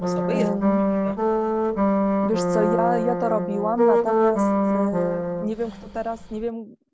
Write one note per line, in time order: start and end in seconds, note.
0.00 0.58 F3
0.60 1.16 G3
1.16 1.73 A3
1.75 2.32 G3
2.32 3.76 F3
3.76 4.03 A#3
4.03 4.32 A3
4.34 4.91 G3
4.91 5.49 F3